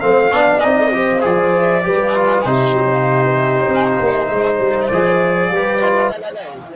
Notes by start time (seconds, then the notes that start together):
0.00 A3 C4 C5 F5
0.31 B3 D4 D5
0.60 C4 D#4 D#5
0.92 G4 C5
1.20 F3 G#4 D5
1.83 G3 G4 B4
2.14 F4
2.44 C3 D#4 G4 C5
3.68 C4
3.99 A#3
4.29 G#3 C5
4.59 G3
4.87 F3 G#4 D5
5.50 G3 G4 B4
5.82 F4